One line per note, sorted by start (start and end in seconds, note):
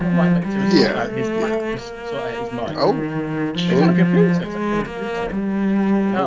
0.00 0.42 F3
0.44 0.88 G3
0.90 1.77 A3
1.77 2.66 A#3
2.68 3.54 D#3
3.54 4.42 F3
4.43 4.85 G#3
4.85 5.29 A#3
5.31 6.19 G3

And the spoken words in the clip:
Ron might like to sort Yeah, out his yeah. just sort out his mic. Oh, it's on a computer. It's actually on a computer. Oh,